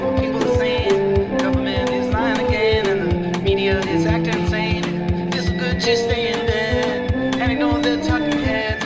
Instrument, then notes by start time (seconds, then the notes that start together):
tuba
0.00 C4
0.45 B3
0.84 G3
1.31 C4
1.72 B3
2.18 C4
2.37 B3
2.58 A3
2.81 G3
3.01 F3
3.43 G3
3.89 E3
4.30 F3
5.83 A#3
6.69 B3
7.13 C4
7.56 D4
8.00 D#4
8.19 D4
8.42 C4